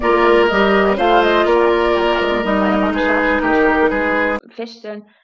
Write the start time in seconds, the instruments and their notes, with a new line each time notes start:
0.00 bassoon A#3, clarinet F4, oboe A#4, flute D5
0.47 bassoon G3, clarinet G4, flute D#5
0.97 bassoon A3, clarinet F4, oboe C5, flute F5
1.22 flute D#5
1.45 bassoon A#3, oboe A#4, flute D5
2.20 bassoon G#3
2.43 bassoon G3, clarinet D#4, flute D#5
2.91 bassoon G#3, oboe G#4, flute B4
3.41 bassoon D#3, oboe G4, flute A#4
3.89 bassoon G#3, oboe G#4, flute B4